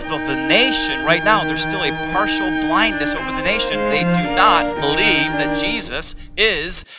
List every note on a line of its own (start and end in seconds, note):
0.00 1.05 D#4
0.00 4.21 D#4
0.00 3.17 A#4
0.00 3.71 G5
1.07 2.12 D#3
2.15 2.91 D#4
2.91 3.17 D4
3.17 3.45 C4
3.17 4.22 C5
3.46 3.71 A#3
3.71 3.98 G#3
3.71 4.75 F5
3.99 4.24 F3
4.21 4.77 A#3
4.21 4.74 D4
4.21 5.81 A#4
4.75 5.84 D#3
4.75 5.29 D#4
4.75 5.80 G5
5.31 5.84 D4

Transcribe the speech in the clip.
the, the, nation right now, there's still a partial blindness over the nation. They do not believe that Jesus is